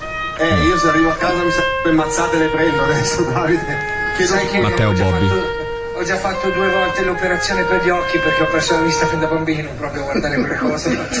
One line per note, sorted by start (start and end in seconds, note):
0.00 0.39 D#5
0.39 1.18 D5
1.18 1.97 C5
1.97 3.53 A#4
3.53 4.32 G#4
4.33 6.30 A#4
6.32 7.11 C5
7.12 7.49 G#4
7.49 7.89 A#4
7.93 8.67 C5
8.67 9.46 A#4